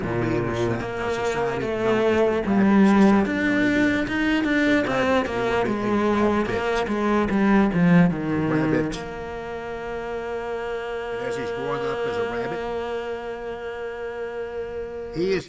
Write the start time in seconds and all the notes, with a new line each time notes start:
0.02 A#2
0.80 A#3
1.61 A3
2.46 G3
3.25 D4
4.07 D#4
4.44 D4
4.87 C4
5.25 A#3
5.66 G#3
6.45 A#3
6.87 G#3
7.30 G3
7.73 F3
8.10 D#3
8.92 A#3